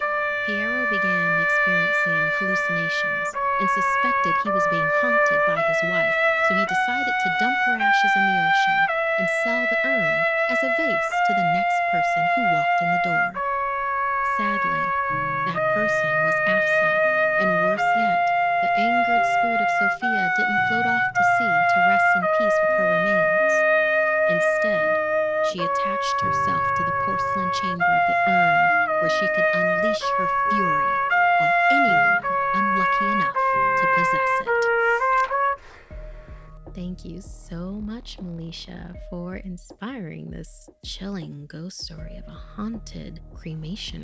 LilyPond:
\new Staff \with { instrumentName = "trumpet" } { \time 4/4 \tempo 4 = 54 d''2. cis''4 | d''4 e''4 fis''4 g''4 | e''2 f''2 | cis''2 dis''2 |
f''2 fis''4 f''4 | dis''2. cis''4~ | cis''4 f''4 dis''4 cis''4 | f''4 cis''4 c''4 ais'8 c''16 cis''16 | }